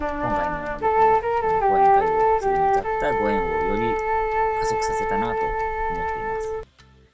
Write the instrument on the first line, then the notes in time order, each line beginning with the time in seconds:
flute
0.00 D4
0.81 A4
1.22 A#4
1.41 A4
1.60 G4
2.00 A4
2.41 G4
2.83 A4